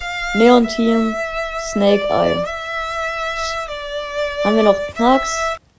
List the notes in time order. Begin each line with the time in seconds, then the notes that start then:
0.00 F5
0.63 E5
1.86 D5
2.45 E5
3.68 D5
4.95 E5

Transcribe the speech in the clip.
Neon Team. Snake Eye. Haben wir noch Knacks.